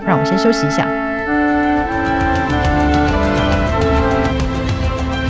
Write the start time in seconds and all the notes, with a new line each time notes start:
0.00 A3 C#4 A4 E5
1.24 D4 F#5
1.84 C#4 E4 G5
2.47 D4 F#5
3.10 G3 B4 E5
3.71 A3 C#4 A4
4.02 G4